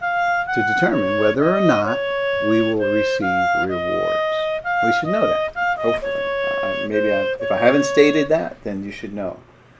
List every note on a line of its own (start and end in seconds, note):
0.00 0.46 F5
0.46 0.90 F#5
0.90 1.36 C#5
1.38 1.84 D#5
1.84 2.77 C#5
2.77 3.21 C5
3.21 3.67 F5
3.68 4.60 D#5
4.63 5.03 F5
5.03 5.50 D#5
5.54 5.76 F5
5.76 5.99 D#5
6.01 6.90 C#5
6.90 7.36 C5
7.39 8.31 C#5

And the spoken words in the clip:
to determine whether or not we will receive rewards. We should know that, hopefully. Maybe I, if I haven't stated that, then you should know.